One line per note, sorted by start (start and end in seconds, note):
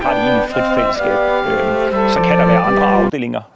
0.00 0.48 B3
0.00 0.49 D4
0.00 0.48 D5
0.00 0.48 G5
0.48 0.96 C4
0.48 0.94 D#5
0.48 0.76 F5
0.76 0.97 E5
0.94 1.44 B3
0.94 1.93 G4
0.94 1.42 D5
0.94 1.91 F5
1.44 1.91 A3
1.44 2.64 C5
1.91 2.15 G3
1.91 2.64 A4
1.91 2.15 E5
2.15 2.64 F3
2.15 3.10 D5
2.64 3.10 G3
2.64 2.89 G4
2.64 3.10 B4
2.89 3.10 F4